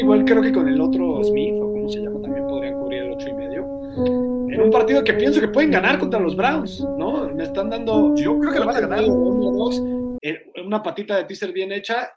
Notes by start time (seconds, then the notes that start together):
0.00 C4
1.13 G#3
2.26 C#4
3.96 B3
4.55 A3
5.10 G#3
5.67 F#3
6.78 C#4
7.92 D4
8.47 C#4
9.05 B3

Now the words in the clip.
Igual creo que con el otro Smith, o como se llama, también podrían cubrir el ocho y medio. En un partido que pienso que pueden ganar contra los Browns, ¿no? Me están dando. Yo creo que lo van a ganar. Dos, eh, una patita de teaser bien hecha.